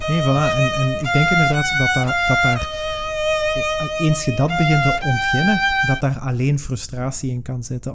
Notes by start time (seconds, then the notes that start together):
0.00 D#5
1.04 F5
1.53 F#5
2.07 F5
2.55 D#5
4.49 F5
5.01 G5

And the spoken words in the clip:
Nee, voilà. En, en ik denk inderdaad dat daar, dat daar, eh, eens je dat begint te ontginnen, dat daar alleen frustratie in kan zitten.